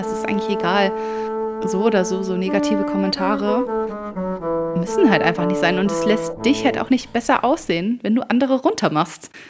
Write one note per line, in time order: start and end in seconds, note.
0.00 2.44 A3
2.44 3.14 D4
3.14 3.39 C#4
3.44 3.66 B3
3.66 3.88 A3
3.88 4.12 G#3
4.15 4.39 F#3
4.39 4.85 E3
4.85 5.34 A3
5.35 5.83 D3
5.84 6.32 E3
6.36 6.85 A2